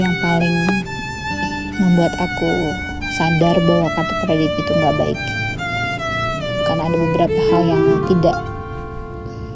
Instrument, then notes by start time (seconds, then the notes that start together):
violin
0.00 F#5
0.39 G#5
0.85 A5
1.72 F#5
3.00 G5
3.41 D5
3.84 E5
4.27 D5
5.14 G5
5.58 F5
5.98 E5
6.40 D5
6.84 B4
7.27 A4
7.69 G4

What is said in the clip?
yang paling membuat aku sadar bahwa kartu kredit itu nggak baik karena ada beberapa hal yang tidak